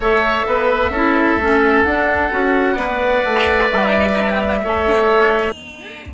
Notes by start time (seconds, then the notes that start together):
0.00 A3 A4 C#5 E5
0.47 B3 B4
0.90 C#4 E4 A4
1.37 A3 C#4
1.83 D4 F#5
2.30 C#4 F#4
2.74 B3 B4 D5
3.24 A3
3.69 G3 E5
4.63 A3 A4 C#5